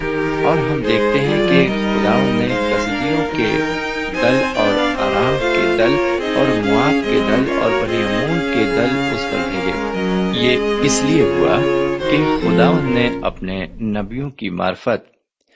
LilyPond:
<<
  \new Staff \with { instrumentName = "violin" } { \time 4/4 \tempo 4 = 145 ais'2 c''4 d''4 | dis''2 f''2 | g''2 gis''4 g''8 f''8 | dis''4 f''4 cis''4 dis''4 |
f''4 dis''4 cis''4 dis''4 | f''1 | dis''2. cis''4~ | cis''4 c''8 ais'8 a'4 ais'4 | }
  \new Staff \with { instrumentName = "violin" } { \time 4/4 g'2 gis'2 | ais'2 c''4 ais'4~ | ais'2 c''4 d''4 | c''2 ais'4 gis'4~ |
gis'4. fis'8 f'8 ais'8 gis'4~ | gis'2. ais'4~ | ais'4 gis'2.~ | gis'4 fis'4 f'2 | }
  \new Staff \with { instrumentName = "viola" } { \time 4/4 dis'2. f'4 | dis'2. d'4 | dis'2. d'4 | g'4 f'2 dis'4 |
cis'4 c'4 cis'8 fis'8 f'8 dis'8 | cis'1~ | cis'2 c'4 f'4~ | f'4 dis'4 c'4 cis'4 | }
  \new Staff \with { instrumentName = "cello" } { \time 4/4 dis2 gis4 g8 f8 | g2 gis4 ais4 | dis4 dis'4 c'4 b4 | c'8 ais8 a4 ais4 c'4 |
cis'4 gis4 ais4 c'4 | cis'4 cis4 cis'8 c'8 ais8 gis8 | fis4 gis2 cis4~ | cis4 dis4 f4 ais,4 | }
>>